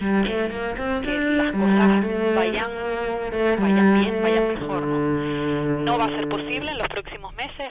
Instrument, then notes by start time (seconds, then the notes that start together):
cello
0.00 G3
0.26 A3
0.50 A#3
0.77 C4
1.04 D4
1.53 G3
2.02 A3
2.56 A#3
3.32 A3
3.57 G3
4.04 A3
4.59 D3